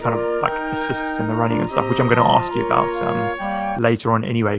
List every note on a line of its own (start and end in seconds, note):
0.00 0.42 A#3
0.00 0.43 F4
0.00 1.67 A#4
0.00 0.43 D5
0.43 0.86 D#3
0.43 1.48 D#4
0.43 1.26 G5
0.86 1.47 D#4
1.31 2.11 A#5
1.47 1.68 D4
1.47 1.69 F4
1.67 2.10 C4
1.67 2.11 G4
1.67 2.51 D#5
2.10 2.51 F3
2.10 3.39 F4
2.10 2.49 A5
2.49 3.35 A#3
2.49 2.91 A#5
2.58 3.79 C#5
2.93 3.35 F5
3.38 3.79 G3
3.38 3.79 A#3
3.38 3.79 G5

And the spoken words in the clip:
kind of like assists in the running and stuff, which I'm going to ask you about um, later on anyway.